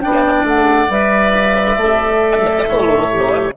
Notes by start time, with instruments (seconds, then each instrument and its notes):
0.00 bassoon B3, clarinet D4, oboe D5, flute G5
0.42 bassoon A3, flute F#5
0.89 bassoon G3, clarinet B4, flute E5
1.76 bassoon A3, clarinet A4
2.67 bassoon A2, oboe C#5
3.11 clarinet G4